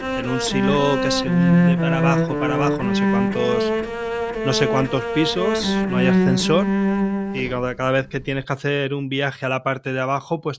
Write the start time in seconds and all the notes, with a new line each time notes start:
0.00 C4
0.24 A#3
0.50 G3
0.76 C4
1.26 F3
1.77 E3
2.28 D3
2.81 G3
3.33 A3
3.83 A#3
4.33 A3
4.85 A#3
5.37 A3
5.63 G3
5.88 F#3
6.42 G3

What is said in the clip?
En un silo que se hunde para abajo, para abajo, no sé cuántos, no sé cuántos pisos, no hay ascensor, y cada, vez que tienes que hacer un viaje a la parte de abajo, pues